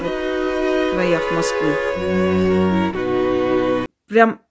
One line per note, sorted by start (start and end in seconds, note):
0.00 0.98 D#4
0.00 0.98 F#4
0.00 2.42 B4
0.00 0.99 D#5
0.98 1.95 F4
0.98 1.94 G#4
0.98 2.92 C#5
1.95 2.92 F#2
1.95 2.69 F#4
2.47 2.93 A#4
2.70 2.94 E4
2.92 3.86 B2
2.92 3.86 D#4
2.92 3.86 F#4
2.92 3.86 B4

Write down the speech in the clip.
вот краях Москвы, прям